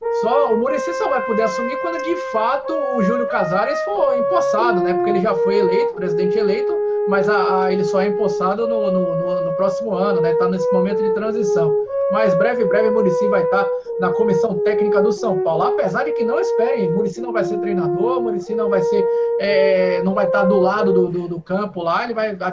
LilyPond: \new Staff \with { instrumentName = "horn" } { \time 4/4 \tempo 4 = 91 ais'4 c''2. | cis''4 dis''4 cis''4 f'4 | ais'4 gis'2.~ | gis'4 cis''2 ais'4 |
b'8 a'8 gis'4 cis''4 b'4~ | b'4 ais'4 gis'4 fis'8 gis'8 | ais'2 f'2 | ais'4. a'8 ais'8 c''4 ais'8 | }